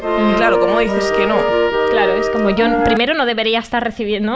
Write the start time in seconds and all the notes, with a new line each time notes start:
0.00 A3 F4 C5 D#5
0.43 A#3 A#4 D5
0.85 G3 G4 D#5
1.09 D#3
1.27 A#3 G#4 D5
1.50 F4
1.70 D#3 G4 D#5
2.55 A#3 D4 F5
2.79 G#4